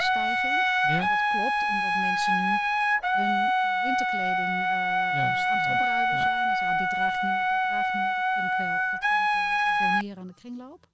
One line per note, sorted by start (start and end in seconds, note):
0.00 1.00 F#5
1.00 3.00 G#5
3.02 9.01 F#5
9.01 10.01 G#5